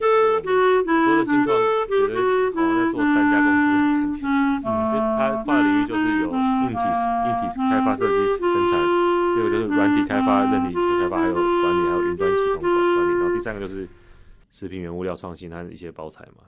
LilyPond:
\new Staff \with { instrumentName = "clarinet" } { \time 4/4 \tempo 4 = 143 a'4 fis'4 e'4 d'8 a'8~ | a'8 g'8 fis'4 e'4 d'4~ | d'2 cis'4 a4~ | a4 d'4 dis'4 c'4 |
ais2 c'4 g'4 | f'2. d'4 | c'4. f'4 e'8 f'4~ | f'4 g'4 f'2 | }